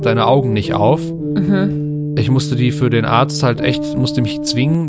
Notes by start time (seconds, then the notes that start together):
0.00 G3
0.64 E3
1.17 D3
3.57 D4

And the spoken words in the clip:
deine Augen nicht auf. Mhm. Ich musste die für den Arzt halt echt, musste mich zwingen.